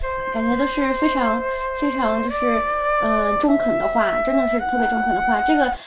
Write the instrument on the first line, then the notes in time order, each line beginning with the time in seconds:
flute
0.02 C5
2.29 D5
3.47 E5
4.58 F#5